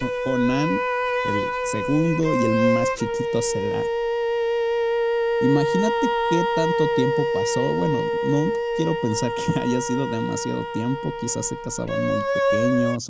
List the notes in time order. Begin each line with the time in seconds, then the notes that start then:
0.00 B4
2.23 C5
2.98 A#4
11.88 C#5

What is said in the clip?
Onan, el segundo, y el más chiquito, Selah. Imagínate qué tanto tiempo pasó. Bueno, no quiero pensar que haya sido demasiado tiempo. Quizás se casaban muy pequeños